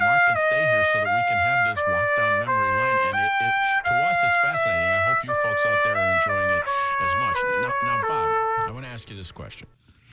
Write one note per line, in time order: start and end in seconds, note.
0.00 0.35 F5
0.35 1.04 D#5
1.04 1.74 F5
1.75 2.45 D5
2.47 3.12 C5
3.12 3.82 G5
3.84 4.53 F5
4.53 5.22 E5
5.27 5.94 D5
5.94 6.28 E5
6.28 6.63 D5
6.65 7.34 C#5
7.34 7.67 B4
7.67 8.02 C#5
8.02 8.72 A4